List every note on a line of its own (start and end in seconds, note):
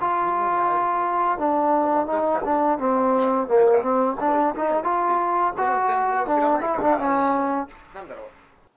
0.00 1.38 F4
1.38 2.06 D4
2.06 2.41 D#4
2.44 2.78 D4
2.78 3.47 C4
3.47 3.81 A#3
3.81 4.16 C4
4.19 4.54 D4
4.55 4.83 D#4
4.83 5.53 F4
5.57 6.26 F#4
6.26 6.60 D4
6.60 6.77 E4
6.81 6.98 D4
6.98 7.67 C#4